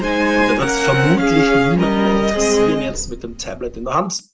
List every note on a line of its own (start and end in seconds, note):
0.00 0.58 G#3
0.00 0.60 D#4
0.00 0.58 C5
0.00 0.60 G#5
0.60 0.92 A#3
0.60 2.33 C#4
0.60 1.19 A#4
0.60 1.17 F#5
0.92 1.18 C4
1.17 1.75 C#4
1.17 1.77 G#4
1.17 1.76 F5
1.75 2.33 G3
1.75 2.32 A#4
1.75 2.96 D#5
2.32 2.92 G#3
2.32 2.91 C4
2.32 2.91 G#4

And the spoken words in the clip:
Und da wird es vermutlich niemanden mehr interessieren, jetzt mit dem Tablet in der Hand